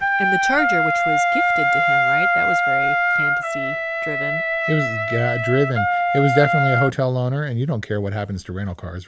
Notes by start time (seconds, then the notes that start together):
0.00 G5
0.57 F5
3.42 E5
5.75 F5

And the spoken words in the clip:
And the Charger, which was gifted to him, right? That was very fantasy driven. It was uh, driven. It was definitely a hotel loaner, and you don't care what happens to rental cars,